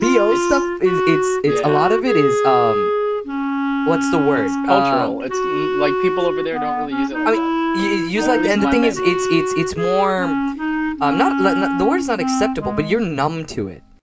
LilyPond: \new Staff \with { instrumentName = "clarinet" } { \time 4/4 \tempo 4 = 148 f'2 fis'4. gis'8 | fis'4 gis'2. | cis'1~ | cis'4 fis'2. |
b4 cis'8 dis'8 e'2 | dis'4 cis'4 fis'2 | gis'4 cis'4 dis'4 cis'4~ | cis'2 c'4 gis4 | }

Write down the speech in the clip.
The BO it's- stuff is it's it's a lot of it is um, what's the word? It's cultural. it's mm, like people over there don't really use it like I mean, that. You use Well, like, and the my thing is, it's it's it's more, um, not, like, not the word is not acceptable, but you're numb to it.